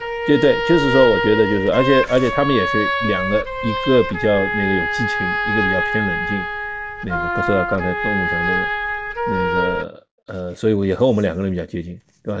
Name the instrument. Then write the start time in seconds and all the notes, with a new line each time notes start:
oboe
0.00 A#4
1.72 C5
2.07 C#5
3.45 C5
4.13 G#4
7.08 F4
7.78 G#4
9.15 A#4